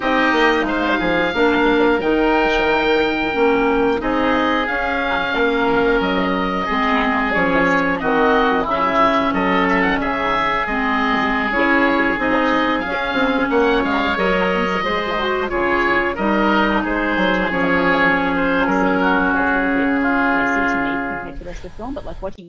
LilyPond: <<
  \new Staff \with { instrumentName = "oboe" } { \time 4/4 \tempo 4 = 90 dis''4 f''2 g''4~ | g''2 dis''4 f''4~ | f''4 dis''2 cis''4 | dis''4 e''4 dis''8 e''16 fis''16 e''4 |
dis''4~ dis''16 cis''4 dis''4 f''8.~ | f''16 fis''8 f''8 dis''2 cis''8.~ | cis''16 dis''4 c''4 cis''4~ cis''16 c''8 | ais'4 gis'2. | }
  \new Staff \with { instrumentName = "oboe" } { \time 4/4 g'4 c''8 gis'8 ais'2~ | ais'2 gis'2 | ais'2 gis'2 | fis'4 e'4 a'4 gis'4~ |
gis'1~ | gis'16 cis''2 c''4 gis'8.~ | gis'16 ais'4 gis'2~ gis'8.~ | gis'8 fis'4. f'2 | }
  \new Staff \with { instrumentName = "clarinet" } { \time 4/4 dis'2 d'4 dis'4~ | dis'4 cis'4 dis'4 cis'4~ | cis'2 c'4 cis'4 | c'4 cis'2. |
c'4~ c'16 e'4 dis'4 cis'8.~ | cis'4~ cis'16 ais'4 gis'8 fis'8 f'8.~ | f'16 dis'2 cis'4.~ cis'16~ | cis'1 | }
  \new Staff \with { instrumentName = "bassoon" } { \time 4/4 c'8 ais8 gis8 f8 ais4 dis4~ | dis4 ais4 c'4 cis'4 | ais4 fis4 gis4 f4 | dis4 cis4 fis4 cis4 |
gis4~ gis16 cis'4 c'4 cis'8 c'16~ | c'16 ais8 gis8 fis4 gis4 cis8.~ | cis16 g4 gis8 fis8 f4.~ f16 | fis4 cis2. | }
>>